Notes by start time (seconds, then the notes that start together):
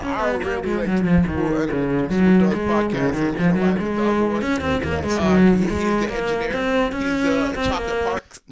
0.02 C#4
0.19 B3
0.42 A#3
0.64 G#3
0.86 F#3
1.04 F3
1.26 D#3
1.71 C#3
2.09 F#3
2.53 G#3
2.93 C#3
3.13 D#3
3.38 F3
3.55 F#3
3.79 G#3
4.41 C#4
4.60 C4
4.83 A#3
5.03 G#3
5.21 F#3
5.69 G#3
6.08 A#3
6.53 C4
6.92 C#4
7.55 C4
7.75 A#3